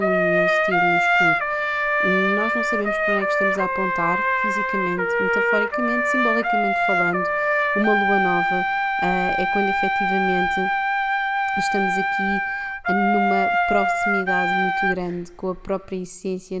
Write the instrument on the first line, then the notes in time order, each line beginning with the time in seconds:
trumpet
0.00 D#5
0.71 F5
1.40 D5
2.84 D#5
3.20 D5
3.58 C5
4.97 A#4
5.71 D5
6.43 F5
7.12 D5
7.83 G5
12.84 F5
14.25 G5